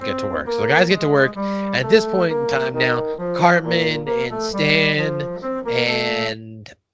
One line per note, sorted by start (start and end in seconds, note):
0.00 0.44 C4
0.45 0.88 A#3
0.88 1.33 G#3
1.34 1.79 G3
1.81 2.26 A3
2.28 2.72 A#3
2.72 3.17 D#3
3.17 3.62 F3
3.63 4.05 A#2
4.05 4.27 A#3
4.30 4.51 A3
4.51 4.95 G3
4.95 5.41 F3
5.41 5.63 C4
5.64 5.86 A#3
5.86 6.31 A3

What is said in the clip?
Get to work. So the guys get to work. At this point in time now, Cartman and Stan and